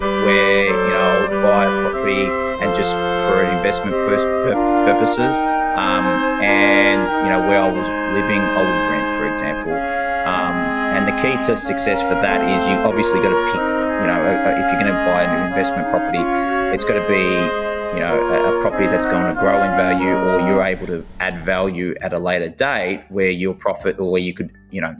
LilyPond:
<<
  \new Staff \with { instrumentName = "flute" } { \time 4/4 \tempo 4 = 93 d''2. e''4 | f''2 dis''4 f''4 | g''4 gis''2 g''4 | gis''2. f''4 |
dis''2 f''2 | cis''4 dis''4 f''4 dis''4 | f''2 dis''2 | cis''4 dis''4 f''4 dis''4 | }
  \new Staff \with { instrumentName = "oboe" } { \time 4/4 b'4 c''4 b'4 c''4~ | c''2. ais'4~ | ais'4 c''4 ais'2 | c''2. gis'4~ |
gis'2~ gis'8 ais'8 c''4 | ais'4. gis'2~ gis'8~ | gis'4 cis''4 c''2 | ais'4 gis'8 fis'8 f'4 ais'4 | }
  \new Staff \with { instrumentName = "clarinet" } { \time 4/4 g'4 a'4 g'2 | a'2 g'4 f'4 | dis'2 f'4 dis'4~ | dis'2. cis'4 |
c'2 cis'4 c'4 | f'4 dis'4. cis'4 c'8 | cis'8 dis'8 f'8 fis'8 gis'2 | f'4 dis'4 cis'4. c'8 | }
  \new Staff \with { instrumentName = "bassoon" } { \time 4/4 g4 fis4 g4 c'4 | f2 c'4 d'4 | dis'4 c'4 d'4 dis'4 | gis2. cis'4 |
gis2 cis'4 a4 | ais4 c'4 cis'4 gis4 | cis4 cis'4 gis2 | ais4 c'4 cis'4 fis4 | }
>>